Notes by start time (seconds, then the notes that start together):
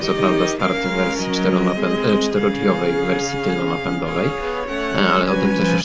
0.00 D#3 D#4 G4 D#5
0.59 A#3 C#4 A#4 F5
0.87 G#3
1.18 F#3 D#5
1.74 G#3 C4 G#4
2.32 C#3 C#4 F5
4.07 C#4 G#4 C#5
4.39 B3
4.66 A3 C#4 F#5
4.97 G#3
5.25 F#3 B4 G#5
5.54 F3